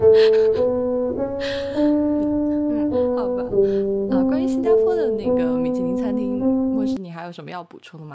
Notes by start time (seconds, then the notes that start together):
0.00 A3
0.56 B3
1.16 C#4
1.74 D4
2.91 B3
3.51 G3
4.09 C4
4.63 A3
5.23 B3
6.39 C4